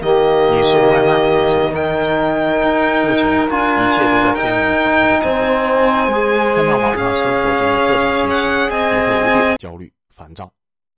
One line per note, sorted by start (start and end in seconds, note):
0.00 2.62 D#3
0.00 1.72 A#3
0.00 1.71 G4
0.00 1.74 D#5
1.71 3.46 D#4
1.71 5.19 A#4
1.71 3.48 G5
2.62 3.49 D#4
3.49 4.35 D4
3.49 4.36 F4
3.49 4.35 G#5
4.35 5.22 D#4
4.35 6.10 D#4
4.35 5.21 G5
5.21 6.07 C4
5.21 6.96 C5
5.21 6.95 G#5
6.07 6.94 G#3
6.07 9.57 G#4
6.95 8.69 C#4
6.95 8.70 C#5
6.95 8.27 F5
8.29 8.70 F#5
8.70 9.57 C4
8.70 9.57 D#5
8.70 9.57 G#5